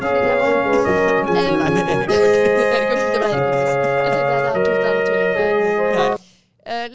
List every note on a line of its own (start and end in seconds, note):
0.00 0.21 C#4
0.00 0.42 G#4
0.00 0.65 C#5
0.00 0.83 F5
0.23 0.43 B3
0.42 0.63 A#3
0.42 2.06 C#4
0.63 0.84 G#3
0.63 0.84 B4
0.83 1.27 F#3
0.83 1.24 A#4
0.83 1.24 D#5
1.24 1.46 F3
1.24 1.45 G#4
1.24 2.07 G#5
1.45 1.66 D#3
1.45 1.63 F#4
1.63 1.87 F3
1.63 1.84 G#4
1.86 2.08 F#3
1.86 2.07 A#4
2.06 3.31 G#3
2.06 4.53 G#4
2.06 3.29 C5
2.06 3.31 D#5
3.29 4.53 C#3
3.29 5.76 C#5
3.29 4.53 F5
4.53 5.36 F#3
4.53 5.35 A#4
4.53 6.16 D#5
5.35 6.16 G#3
5.35 5.96 G#4
5.76 6.16 C5
5.96 6.16 F#4